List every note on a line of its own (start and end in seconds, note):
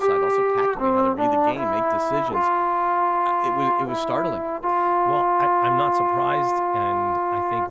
0.00 0.77 G4
0.79 1.16 C4
1.16 1.55 D4
1.55 2.32 E4
2.33 3.87 F4
3.87 4.62 E4
4.62 7.70 F4